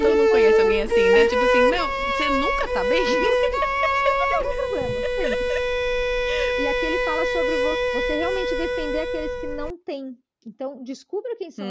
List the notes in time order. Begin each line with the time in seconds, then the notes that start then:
0.00 A4
0.89 A#4
1.30 B4
1.76 C#5
2.66 B4
3.53 C#5
4.43 B4